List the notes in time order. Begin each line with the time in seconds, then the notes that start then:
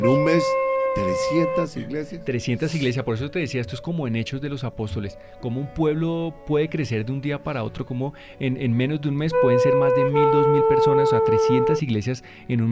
0.00 C5
1.67 C#5
9.29 B4
10.11 A4